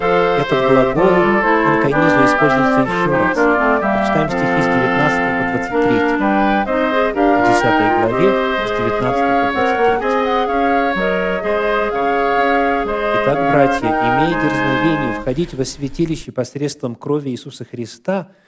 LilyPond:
<<
  \new Staff \with { instrumentName = "flute" } { \time 4/4 \tempo 4 = 126 f''4 e''4 d''4 c''4 | d''4 e''8 d''8 c''4 d''4 | e''4 f''2.~ | f''4 g''4 dis''4 f''4 |
g''4 dis''2 f''4 | fis''4 gis''8 fis''8 f''4 dis''4~ | dis''4 f''2 dis''4 | f''4 g''4 gis''2 | }
  \new Staff \with { instrumentName = "oboe" } { \time 4/4 c''2 a'2 | g'2 a'8 g'8 f'4 | g'4 a'2. | ais'4 b'4 c''4 ais'4~ |
ais'4 c''2 cis''4~ | cis''4 dis''4 cis''2 | c''4 cis''2 c''4 | cis''8 c''8 ais'4 c''2 | }
  \new Staff \with { instrumentName = "clarinet" } { \time 4/4 a'4 g'4 f'4 e'4 | d'4 c'4 f'8 dis'8 d'8 c'8 | ais4 c'2. | d'2 dis'8 gis'8 g'8 f'8 |
dis'8 f'8 g'4 gis'2 | ais'4 gis'2 ais'4 | gis'1~ | gis'4 dis'2. | }
  \new Staff \with { instrumentName = "bassoon" } { \time 4/4 f4 c'4 f8 g8 a4 | b4 c'4 f4 ais8 a8 | g4 f2. | ais4 g4 c'4 d'4 |
dis'4 c'4 gis4 cis'4 | c'8 ais8 c'4 cis'4 fis4 | gis4 cis4 cis'4 gis4 | cis'4 dis'4 gis2 | }
>>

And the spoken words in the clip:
этот глагол «энкайнизу» используется еще раз. Прочитаем стихи с 19 по 23. В 10 главе с 19 по 23. Итак, братья, имея дерзновение входить во святилище посредством крови Иисуса Христа,